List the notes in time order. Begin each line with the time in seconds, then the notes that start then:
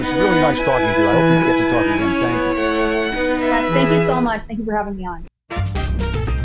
0.00 B3 D#4 B4 F#5
0.57 E4 G#5
1.13 E3
1.44 E4
1.75 D#4
1.97 C#4 C#5
2.31 B3
2.55 A3 F#5
3.14 B3 D#4 B4
3.40 E5
3.67 E3 G#4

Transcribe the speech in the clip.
It's really nice talking to you. I hope we get to talk again. Thank you. Yes, thank you so much. Thank you for having me on.